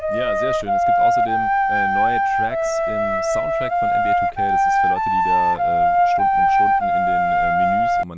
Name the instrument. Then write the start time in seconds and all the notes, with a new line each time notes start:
flute
0.00 D#5
0.65 F5
1.25 G5
2.49 E5
3.69 F5
4.35 G5
4.94 A5
5.57 F5
6.18 G5
6.80 F5